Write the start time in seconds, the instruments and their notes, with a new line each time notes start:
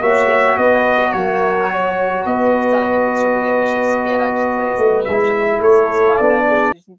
0.00 tuba A#3, trombone F#4, horn C#5, trumpet E5
0.56 tuba B3, horn B4, trumpet D#5
1.12 tuba F#3, horn A#4, trumpet C#5
1.71 horn C#5
2.25 tuba B3, horn B4, trumpet D#5
4.77 tuba A3
5.04 tuba G#3, trumpet E5
5.10 trombone E4
5.59 tuba A3, horn A4, trumpet C#5
6.17 tuba B3, trombone D4, trumpet D5
6.47 horn G#4